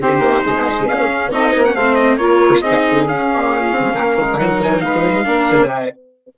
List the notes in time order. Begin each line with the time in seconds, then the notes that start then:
0.00 C4 D#4 G4 C5
0.19 A#3
0.44 G#3 G#4
0.87 C#4 F5
1.31 C4 D#4 A4 D#5
1.54 A#3 A#4
1.64 C#4 F#5
1.74 A3 C4 C5 F5
1.94 D#5
2.17 A#3 F4 A#4 C#5
2.61 C4 D#4 G#4 D#5
3.07 C#4 F5
3.71 C4
3.93 A#3 A#4
4.19 G#3
4.38 F#3 D#4 F#5
4.62 G#5
4.80 G#3 B4 F5
5.24 A#3 D4 A#4